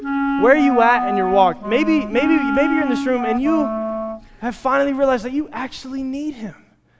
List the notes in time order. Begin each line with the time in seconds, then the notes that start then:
0.00 C#4
0.51 B3
1.58 G#3
2.11 C#4
3.13 B3
3.41 A3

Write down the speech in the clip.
Where are you at in your walk? Maybe, maybe, maybe you're in this room and you have finally realized that you actually need Him.